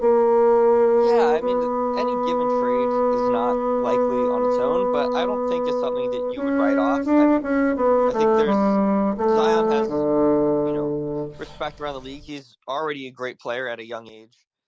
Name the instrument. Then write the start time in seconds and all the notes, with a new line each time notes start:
bassoon
0.00 A#3
1.39 B3
6.35 C#4
7.05 D4
7.42 C#4
7.76 B3
8.13 A3
8.45 G3
9.17 A3
9.87 D3